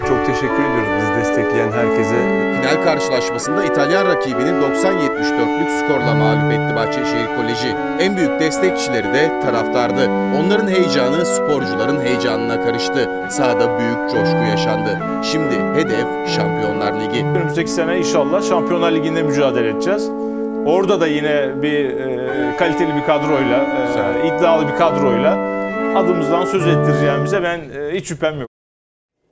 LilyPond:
<<
  \new Staff \with { instrumentName = "trumpet" } { \time 4/4 \tempo 4 = 70 d''2 e''2 | d''4 e''4 fis''2 | e''8 fis''2.~ fis''8~ | fis''8 e''4 fis''2~ fis''8~ |
fis''8 g''4 e''4 fis''4.~ | fis''8 e''2.~ e''8~ | e''2 fis''2~ | fis''4 e''2 d''4 | }
  \new Staff \with { instrumentName = "horn" } { \time 4/4 a'4. gis'8 a'4 ais'4 | fis'8 b'8 a'2.~ | a'4. cis''4 fis'4 b'8 | ais'8 b'4 ais'2 b'8~ |
b'4. a'2~ a'8~ | a'1~ | a'1 | b'2 a'8 g'8 fis'4 | }
  \new Staff \with { instrumentName = "saxophone" } { \time 4/4 fis'8 e'8 d'4 cis'2 | d'8 g'8 fis'8 e'8 d'2~ | d'4. cis'4 d'4.~ | d'8 cis'8 b8 cis'2 d'8~ |
d'4. cis'4 d'4.~ | d'8 cis'2.~ cis'8~ | cis'2 d'2~ | d'2 cis'4 a4 | }
  \new Staff \with { instrumentName = "double bass" } { \time 4/4 d'8 cis'8 b4 a8 g8 fis4 | b4 cis'4 d'4 d4 | d'4 cis'8 b8 ais8 b8 a8 g8~ | g4. fis2 b8~ |
b8 e4 a8 g8 fis8 e8 fis8 | d8 a2.~ a8~ | a2 d'4 cis'4 | b8 a8 g4 a4 d4 | }
>>